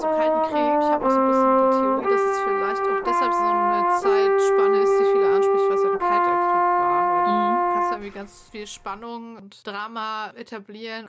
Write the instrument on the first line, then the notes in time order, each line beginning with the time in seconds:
trombone
0.00 D#4
0.50 D4
1.02 C4
2.03 G4
3.04 F4
4.02 G4
6.00 F4